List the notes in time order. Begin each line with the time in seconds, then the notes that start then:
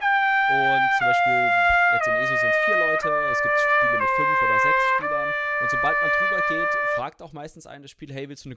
0.00 G5
1.00 F5
2.00 D#5
3.02 D5
4.00 C5
5.01 D5